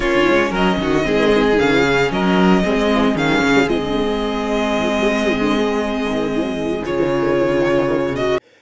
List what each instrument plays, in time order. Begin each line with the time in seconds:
0.00 cello A#3, viola C#4, violin F4 C#5
0.28 cello G#3
0.50 cello F#3, violin A#4 D#5
0.78 cello D#3, violin F#4
1.02 cello G#3, viola C4, violin G#4
1.58 cello C#3, viola C#4, violin F5
2.11 cello F#3, violin A#4 D#5
2.63 cello G#3, viola C4, violin G#4
3.15 cello D#3, viola C#4, violin F5
3.42 cello C#3
3.67 cello G#3, viola C4, violin D#5
6.84 cello C#3, viola F4, violin C#5
8.15 viola F#4, violin D#5